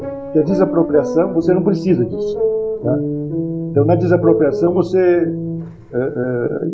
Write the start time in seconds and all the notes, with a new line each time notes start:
0.00 C#4
0.49 D4
0.92 B3
1.41 E3
1.88 F#3
2.11 G#3
2.35 A3
2.83 D3
3.29 E3
3.74 A2
4.21 A3
4.45 G#3
4.70 F#3
5.14 E3